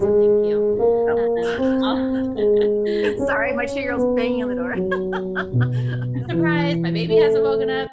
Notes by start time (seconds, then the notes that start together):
0.00 G#3
0.79 A#3
1.58 C4
2.35 G#3
3.18 C#4
3.96 B3
4.74 F#3
5.52 B2
6.31 E3
7.08 A3